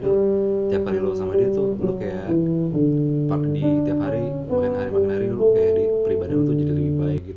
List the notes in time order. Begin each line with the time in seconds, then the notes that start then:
0.02 G3
0.89 F#3
1.32 G3
1.80 F#3
2.27 E3
2.72 D3
3.61 D4
4.03 C#4
4.49 B3
4.91 G3
5.38 A3
6.28 D3